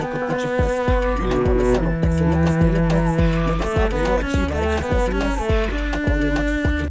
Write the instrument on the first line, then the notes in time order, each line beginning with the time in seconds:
cello
0.00 B3
1.21 B2
1.79 E3
3.61 A3
3.91 B3
4.21 C#4
4.52 A3
4.81 B3
5.12 C#4
5.38 A3
5.71 D4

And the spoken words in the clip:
ook een Gucci vest. Jullie mannen zijn op teksten, net als teletext. Net als HBO, Achiba, ik geef mensen les. Robbie, motherfucker,